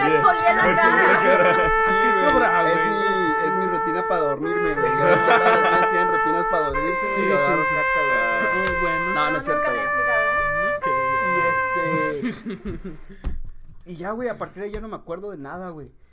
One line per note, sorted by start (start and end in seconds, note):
0.00 4.38 A4
4.42 4.75 G#4
4.75 6.74 A4
6.74 9.43 C5
9.46 10.80 D5
10.82 12.17 C5